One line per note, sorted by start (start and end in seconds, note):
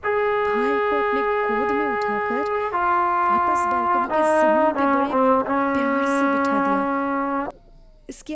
0.03 2.72 G#4
2.72 4.08 F4
4.09 4.74 D#4
4.74 5.09 C#4
5.11 5.45 C4
5.45 7.50 C#4